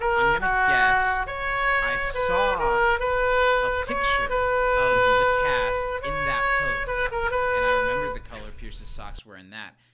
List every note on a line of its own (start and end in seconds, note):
0.00 0.40 A#4
0.40 1.26 F#4
1.26 2.13 C#5
2.14 2.57 B4
2.59 2.99 A#4
2.99 3.86 B4
3.87 4.29 C#5
4.29 6.02 B4
6.02 6.87 C#5
6.87 7.08 B4
7.11 7.30 A#4
7.30 8.17 B4